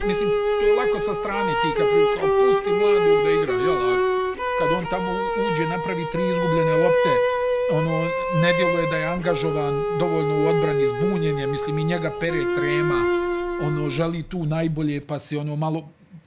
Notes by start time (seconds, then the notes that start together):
0.00 G#4
1.31 A#4
1.75 G#4
2.20 G4
2.64 G#4
3.47 F#4
4.38 B4
4.84 A#4
6.13 B4
7.87 C5
9.22 G#4
12.26 F4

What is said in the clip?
Mislim, to je lako sa strane ti kad pri... kao pusti mladog da igra, jel? A kad on tamo uđe, napravi tri izgubljene lopte, ono, ne djeluje da je angažovan dovoljno u odbrani zbunjenje, mislim, i njega pere trema, ono, želi tu najbolje, pa se ono malo,